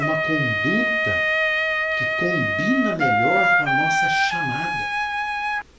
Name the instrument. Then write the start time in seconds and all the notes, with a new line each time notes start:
trumpet
0.00 D#5
2.99 F5
3.65 G5
4.30 G#5